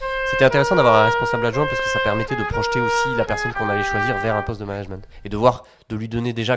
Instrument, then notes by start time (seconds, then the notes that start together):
oboe
0.00 C5
0.49 A#4
1.52 C5
2.28 G#4
2.52 A#4
3.27 G#4
3.54 G4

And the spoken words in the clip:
C'était intéressant d'avoir un responsable adjoint parce que ça permettait de projeter aussi la personne qu'on allait choisir vers un poste de management et de voir, de lui donner déjà